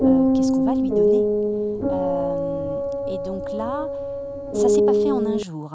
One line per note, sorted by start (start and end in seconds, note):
0.00 0.89 C4
0.89 1.80 G#3
1.81 4.52 C#4
4.52 5.43 G#3